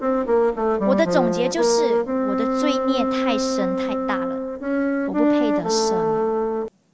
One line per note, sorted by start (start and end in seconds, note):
0.00 0.26 C4
0.26 0.52 A#3
0.56 0.79 A3
0.79 1.03 G3
1.03 1.55 F3
1.55 2.05 A#3
2.05 4.59 C4
4.59 5.11 C#4
5.12 5.63 D4
5.63 6.65 A3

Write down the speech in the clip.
我的总结就是，我的罪孽太深太大了，我不配得赦免。